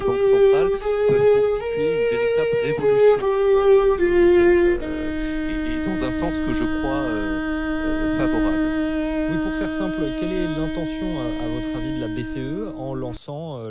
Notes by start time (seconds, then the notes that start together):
0.00 G4
0.80 G#4
1.60 A#4
2.79 G#4
3.20 G4
3.98 F4
4.80 D#4